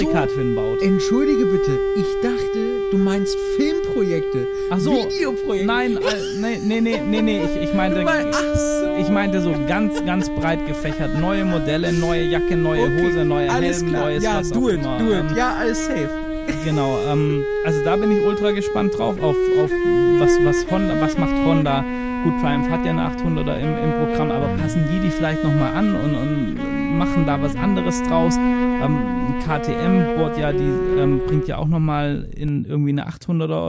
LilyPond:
\new Staff \with { instrumentName = "viola" } { \time 4/4 \tempo 4 = 61 g'1~ | g'2. d'4~ | d'2. dis'4 | f'2. dis'4~ |
dis'4 gis'2~ gis'8 fis'8 | f'4 dis'8 cis'8 b2 | ais4 dis'2 cis'4 | b2 ais4 fis4 | }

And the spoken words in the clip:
Afrika-Twin baut. Entschuldige bitte, ich dachte, du meinst Filmprojekte. Ach so, Videoprojekte. Nein, äh, nee, nee, nee, nee, ich, ich meinte, mein, ach so. ich meinte so ganz, ganz breit gefächert. Neue Modelle, neue Jacke, neue Okay, Hose, neue Helm, neues ja, was do auch it, immer. do it. Ähm, Ja, alles safe. Genau, ähm, also da bin ich ultra gespannt drauf, auf, auf was, was Honda, was macht Honda. Gut, Triumph hat ja eine 800er im, im Programm, aber passen die die vielleicht noch mal an und, und machen da was anderes draus? Ähm, KTM bohrt ja, die ähm, bringt ja auch noch mal in irgendwie eine 800er